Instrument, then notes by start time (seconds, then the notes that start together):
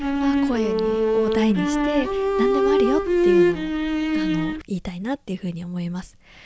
viola
0.00 C#4
0.53 A3
1.56 D4
2.04 G4
3.06 F4
3.54 D#4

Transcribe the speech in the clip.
は声にを大にして何でもあるよっていうのをあの言いたいなっていうふうに思います。